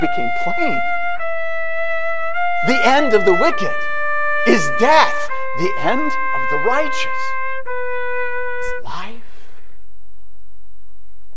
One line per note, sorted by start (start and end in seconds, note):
0.00 1.18 F5
1.18 2.34 E5
2.34 2.93 F5
2.97 3.51 E5
3.51 5.27 D5
5.29 7.64 C5
7.66 8.83 B4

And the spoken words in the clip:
became plain. The end of the wicked is death, the end of the righteous is life.